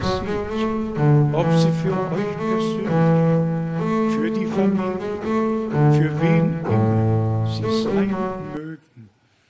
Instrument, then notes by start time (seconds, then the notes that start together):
double bass
0.01 F#3
0.25 G#3
0.49 A3
0.96 D3
1.41 E3
1.90 F#3
2.15 G#3
2.39 A3
2.88 E3
3.79 A3
4.53 G3
4.76 F#3
4.98 G#3
5.24 A3
5.72 D3
6.18 E3
6.68 A2
7.62 A3
7.88 G3
8.10 F#3